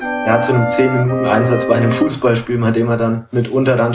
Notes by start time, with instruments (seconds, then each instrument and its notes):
0.00 tuba B3, trombone D4, horn D5, trumpet G5
0.52 trumpet F5
1.06 tuba C4, trombone G4, horn C5, trumpet D#5